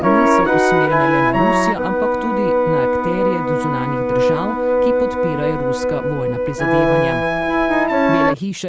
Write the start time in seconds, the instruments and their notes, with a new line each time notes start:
0.00 bassoon C#4, horn E4, flute A#4, trumpet C#5
0.44 bassoon D#4, horn F#4, flute B4, trumpet F#5
0.89 horn E4, bassoon E4, trumpet G#5
1.31 bassoon F#3, flute C#5, trumpet A#5
1.74 bassoon B3, horn D#4, flute B4, trumpet F#5
6.57 bassoon E3, horn E4, trumpet G#5
7.47 bassoon E4
7.68 bassoon D#4
7.87 bassoon C#4, flute C#5, trumpet A5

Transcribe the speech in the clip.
niso usmerjene le na Rusijo, ampak tudi na akterje zunanih držav, ki podpirajo ruska vojna prizadevanja. Bela hiša